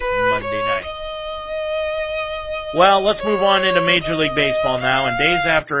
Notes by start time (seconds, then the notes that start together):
0.00 B4
0.41 C#5
0.82 D#5
3.19 C#5
4.01 D#5
4.80 F5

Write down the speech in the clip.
Monday night. Well, let's move on into Major League Baseball now. And days after